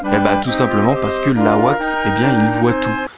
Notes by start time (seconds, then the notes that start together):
0.00 G3 D4 B4 G5
0.44 C4 D#4 G4 D#5
0.66 F4
0.89 G4 C5
1.34 D4 F4 A#4 F5
1.79 D#4 G5
2.21 D4
2.64 C4 C5 G#5